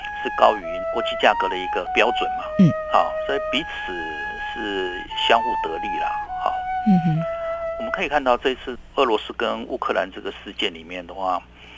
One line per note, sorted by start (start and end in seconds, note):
0.00 0.59 G#5
0.61 1.21 E5
1.21 1.51 A#5
1.51 1.81 G#5
1.84 2.41 F#5
2.41 3.57 D#5
3.57 5.06 G#5
5.09 5.66 A5
5.66 6.26 G#5
6.26 7.14 F#5
7.14 8.03 E5